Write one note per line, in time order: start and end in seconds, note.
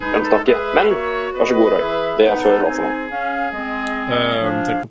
0.00 0.88 G#3
0.00 0.44 D#4
0.00 0.21 G#4
0.00 0.42 B4
0.23 0.45 A4
0.43 0.85 G#4
0.43 0.89 B4
0.43 1.32 E5
0.85 1.32 A#3
0.85 1.73 F#4
0.85 1.33 C#5
1.33 1.75 B3
1.33 2.41 B4
1.33 1.78 D#5
1.75 2.19 E3
1.75 2.21 G#4
1.75 2.21 E5
2.21 2.67 B3
2.21 3.09 D#4
2.21 2.65 F#5
2.41 2.63 A4
2.65 3.10 C4
2.65 4.83 G#4
2.65 3.09 G#5
3.09 3.53 C#4
3.09 3.52 C#4
3.09 3.51 F5
3.51 4.39 G#3
3.51 4.40 C4
3.51 4.40 D#5
4.39 4.83 F3
4.39 4.83 D4
4.39 4.83 F5